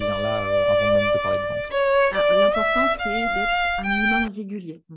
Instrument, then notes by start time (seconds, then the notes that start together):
violin
0.00 D5
1.70 C#5
2.14 D5
2.53 E5
2.99 F5
3.83 G5